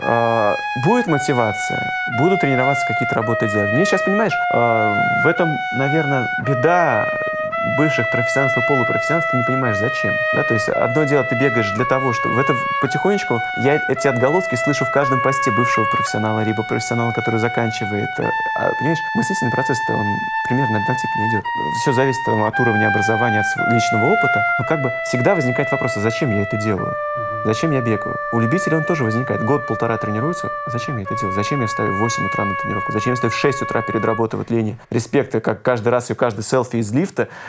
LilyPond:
\new Staff \with { instrumentName = "trumpet" } { \time 4/4 \tempo 4 = 56 gis''4 fis''4 f''4 dis''4 | f''4 fis''4 dis''4 e''4~ | e''4 dis''4 e''4 cis''4 | fis''4 e''4 cis''4 fis''4~ |
fis''4 a''2. | ais''4 g''4 f''4 e''4~ | e''4 d''2.~ | d''4 cis''2. | }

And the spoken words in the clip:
А, будет мотивация, буду тренироваться, какие-то работы делать. Мне сейчас, понимаешь, а, в этом, наверное, беда бывших профессионалов и полупрофессионалов, ты не понимаешь, зачем. Да? То есть одно дело, ты бегаешь для того, что... В это потихонечку я эти отголоски слышу в каждом посте бывшего профессионала, либо профессионала, который заканчивает. А, понимаешь, мыслительный процесс-то, он примерно однотипно идет. Все зависит там, от уровня образования, от личного опыта. Но как бы всегда возникает вопрос, а зачем я это делаю? Зачем я бегаю? У любителей он тоже возникает. Год-полтора тренируется. Зачем я это делаю? Зачем я встаю в 8 утра на тренировку? Зачем я встаю в 6 утра перед работой? Вот лени респекта, как каждый раз и каждый селфи из лифта.